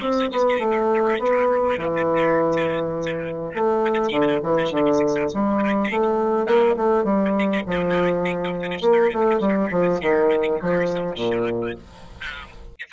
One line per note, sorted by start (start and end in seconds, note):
0.00 0.29 C4
0.31 0.59 B3
0.59 1.18 A3
1.18 1.77 B3
1.77 3.53 E3
3.53 4.10 A3
4.10 4.40 D3
4.43 4.71 E3
4.71 5.29 D3
5.34 5.90 G3
5.90 6.46 A3
6.46 6.75 A#3
6.76 7.04 A3
7.04 7.63 G3
7.66 8.80 F3
8.80 9.10 A#3
9.12 9.40 A3
9.40 9.69 G3
9.71 10.00 F3
10.01 10.60 D#3
10.61 11.16 F3
11.16 11.74 A#2